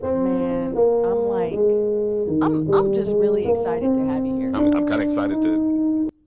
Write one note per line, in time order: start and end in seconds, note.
0.02 0.74 C4
0.74 1.50 A#3
1.52 2.27 G#3
2.27 2.65 D#3
2.67 3.05 G3
3.05 3.43 G#3
3.45 3.80 A#3
3.80 4.56 C4
4.57 5.31 D4
5.31 6.07 D#4